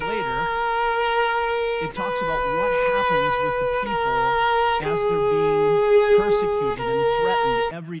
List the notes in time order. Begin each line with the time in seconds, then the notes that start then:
0.00 A#4
1.95 B4
3.85 A#4
4.83 G#4
6.77 A#4